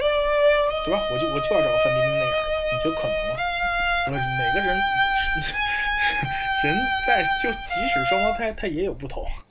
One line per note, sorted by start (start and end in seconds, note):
0.00 0.69 D5
0.69 3.37 D#5
3.37 4.08 F5
4.13 5.52 G5
5.52 6.24 G#5
6.24 7.67 G5
7.69 8.41 F5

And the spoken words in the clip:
对吧？我就我就要找个范冰冰那样的，你觉得可能吗？不是每个人，人在就即使双胞胎，他也有不同，